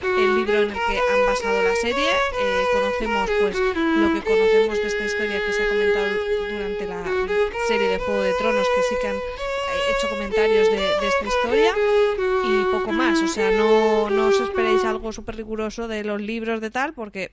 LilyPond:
\new Staff \with { instrumentName = "violin" } { \time 4/4 \tempo 4 = 128 fis'4 gis'8 ais'8 b'4 ais'4 | cis''4 b'4. ais'8 gis'8 fis'8 | e'4 a'4 gis'2~ | gis'2. fis'8 gis'8 |
ais'4 b'2. | cis''2 a'4 d''8 cis''8 | b'8 a'8 gis'4 fis'4. e'8~ | e'8 a'4. g'4 fis'4 | }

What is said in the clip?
el libro en el que han basado la serie. Eh, conocemos, pues, lo que conocemos de esta historia que se ha comentado durante la serie de Juego de Tronos, que sí que han eh, hecho comentarios de, esta historia y poco más. O sea, no, no os esperéis algo súper riguroso de los libros de tal, porque,